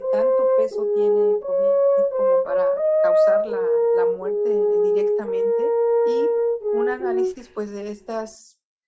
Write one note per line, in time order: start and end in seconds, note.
0.00 0.70 C5
0.71 1.41 G#4
1.41 2.11 C#5
2.11 2.45 C5
2.46 2.76 C#5
2.76 3.46 D#5
3.48 4.17 A#4
4.21 5.24 G#4
5.24 6.61 A#4
6.61 6.95 G#4
7.00 7.34 F#4